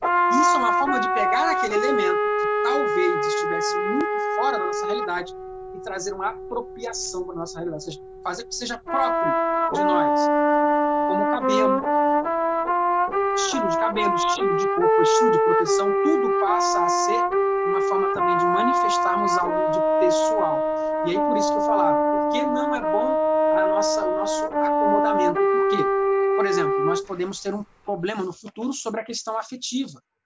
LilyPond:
\new Staff \with { instrumentName = "trombone" } { \time 4/4 \tempo 4 = 71 f'4 fis'4 gis'2~ | gis'2 fis'2~ | fis'2~ fis'8 e'4 d'8~ | d'4. c'8 d'8 e'8 f'8 g'8 |
e'8 f'8 g'8 a'4 g'4 f'8~ | f'8 g'4 f'4. dis'4~ | dis'4 d'2 dis'4~ | dis'4 d'4 g'2 | }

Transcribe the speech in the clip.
Isso é uma forma de pegar aquele elemento que talvez estivesse muito fora da nossa realidade e trazer uma apropriação para a nossa realidade, seja, fazer que seja próprio de nós, como cabelo, estilo de cabelo, estilo de corpo, estilo de proteção, tudo passa a ser uma forma também de manifestarmos algo de pessoal. E aí por isso que eu falava, por que não é bom a nossa, o nosso acomodamento? Por quê? Por exemplo, nós podemos ter um problema no futuro sobre a questão afetiva.